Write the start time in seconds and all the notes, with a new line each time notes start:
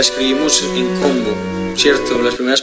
0.00 B3 F#4 B4 D5
0.59 F#3 C#5
1.19 F#2 A#4
1.49 E4
1.77 B2 D#4 F#4 B4